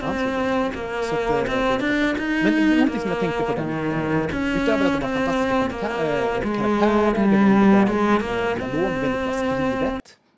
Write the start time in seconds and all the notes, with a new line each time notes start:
0.00 C4
0.74 A#3
1.46 C4
1.80 D4
2.18 D#4
2.87 A#3
3.57 D#3
4.31 C#4
5.01 C4
5.70 A#3
6.43 G#3
7.16 G3
7.87 G#3
8.20 A#3
8.59 C4